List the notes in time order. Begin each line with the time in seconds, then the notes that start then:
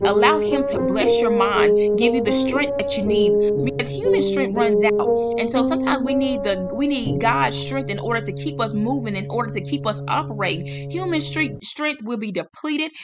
0.00 G#3
0.50 C#4
0.76 C4
1.02 A#3
1.53 G#3
2.00 A#3
2.26 C4
2.54 C#4
3.06 G#3
3.55 C#3
4.03 G3
4.54 G#3
5.04 A#3
5.53 C4
6.04 C#4
7.06 C#3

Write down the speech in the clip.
Allow Him to bless your mind, give you the strength that you need human strength runs out. And so sometimes we need the we need God's strength in order to keep us moving, in order to keep us operating. Human strength strength will be depleted.